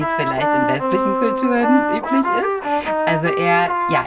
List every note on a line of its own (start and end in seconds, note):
0.00 0.36 E4
0.39 0.79 D4
0.79 1.60 C4
1.61 2.02 D4
2.04 2.24 E4
2.24 2.42 F4
2.42 2.62 G4
2.63 2.83 D4
2.85 3.25 D#4
3.25 3.65 G4
3.66 4.05 F4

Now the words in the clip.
es vielleicht in westlichen Kulturen üblich ist. Also er, ja,